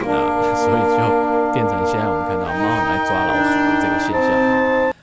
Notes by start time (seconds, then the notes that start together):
0.00 A#3 D4 A#4 F5
2.46 D#4 G5
3.30 D4
4.11 C4 C5 A5